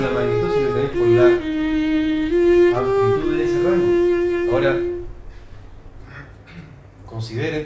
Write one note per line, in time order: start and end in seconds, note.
0.00 0.92 G#4
0.93 1.39 F4
1.39 2.30 D#4
2.30 2.75 F4
2.75 3.21 G4
3.22 5.05 F4